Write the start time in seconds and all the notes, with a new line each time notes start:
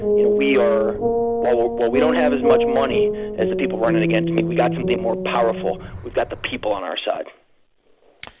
0.00 G#3
1.00 A#3
1.93 B3
2.42 A#3
2.90 G#3
3.38 F#3
3.84 E3
4.81 F#3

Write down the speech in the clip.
you know, we are while, while we don't have as much money as the people running against me, we got something more powerful. We've got the people on our side.